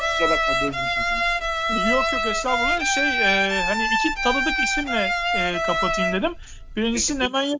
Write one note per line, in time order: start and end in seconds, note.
0.00 0.69 E5
0.72 1.40 F5
1.40 2.44 E5
2.47 2.79 F5
2.79 3.48 G5
3.48 4.16 A5
4.16 4.85 G5
4.86 5.53 F5
5.53 6.22 E5